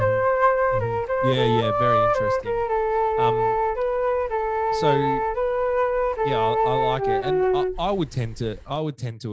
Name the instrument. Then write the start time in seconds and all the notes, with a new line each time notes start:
flute
0.00 C5
0.79 A#4
1.08 C5
1.36 A4
1.61 D5
2.14 C5
2.44 A#4
2.68 A4
3.75 B4
4.29 A4
5.34 B4
6.16 A4
6.97 G4
7.21 F#4